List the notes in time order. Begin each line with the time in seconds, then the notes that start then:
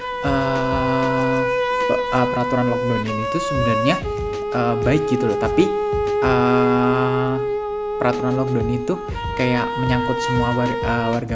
0.00 B4
3.06 C#5
4.02 G#4
9.14 A#4